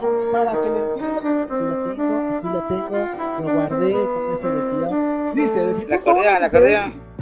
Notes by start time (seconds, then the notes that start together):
0.00 A#3
0.51 D#3
0.99 D#4
1.22 D4
1.49 C4
1.96 D4
2.43 E4
2.92 F4
3.17 E4
3.45 D4
3.69 C4
3.91 B3
4.41 C4
4.89 D4
5.35 A3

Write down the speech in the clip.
Para que lo entiendan, aquí la tengo, aquí la tengo, lo guardé con eso de que ya. Dice, la cordea, la cordea.